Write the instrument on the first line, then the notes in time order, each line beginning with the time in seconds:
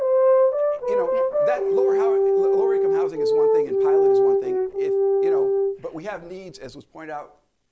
horn
0.00 C5
0.52 D5
0.81 B4
1.05 C5
1.32 D5
1.57 G4
3.14 A4
3.67 G4
4.43 F#4
4.73 G4